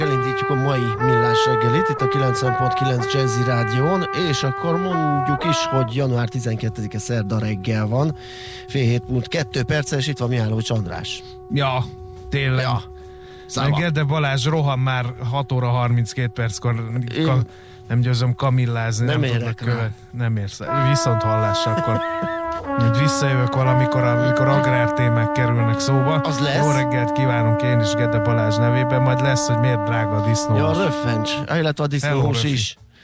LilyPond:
\new Staff \with { instrumentName = "trombone" } { \time 4/4 \tempo 4 = 61 g'4 a'4 g'8 fis'8 g'4~ | g'4 fis'8 e'8 fis'2~ | fis'1~ | fis'1~ |
fis'1~ | fis'4 e'2 cis'4 | d'2 cis'4 d'4~ | d'1 | }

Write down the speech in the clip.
Elindítjuk a mai millás reggelit itt a 90.9 Jazzy Rádión, és akkor mondjuk is, hogy január 12-e szerda reggel van, fél hét múlt kettő perccel, és itt van Mihálovics András. Ja, tényleg. Ja. Meg Gede Balázs rohan már 6 óra 32 perckor. Én- Ka- nem győzöm kamillázni. Nem tudlak érek követ- Nem érsz. Viszont hallásra akkor. Hogy visszajövök valamikor, amikor agrártémák kerülnek szóba. Az lesz. Jó reggelt kívánunk én is Gede Balázs nevében, majd lesz, hogy miért drága a disznó. Ja, a röffencs, Ah, illetve a disznóhús is.